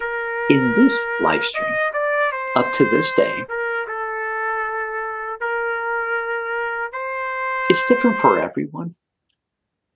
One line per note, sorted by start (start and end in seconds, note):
0.00 1.53 A#4
1.54 1.92 D#5
1.93 2.31 D5
2.32 3.47 C5
3.48 3.87 A#4
3.87 5.40 A4
5.40 6.92 A#4
6.92 8.44 C5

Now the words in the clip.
in this live stream up to this day. It's different for everyone.